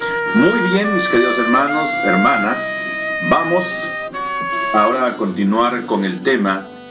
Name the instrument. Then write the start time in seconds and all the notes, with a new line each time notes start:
trumpet
0.00 A#4
0.83 D5
1.66 F5
2.48 D#5
4.12 C#5